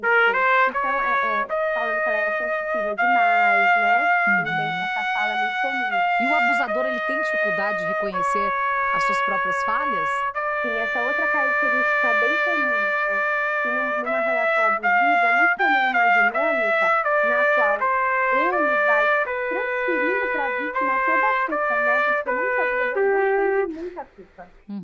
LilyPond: \new Staff \with { instrumentName = "trumpet" } { \time 4/4 \tempo 4 = 81 ais'8 c''8 cis''4 dis''2 | f''2 fis''2 | f''4 dis''2 cis''4~ | cis''2 d''2~ |
d''2. e''4 | f''4 g''8 f''8 e''4 d''4 | c''4 d''4 b'2 | c''4 d''4 b'4 g'4 | }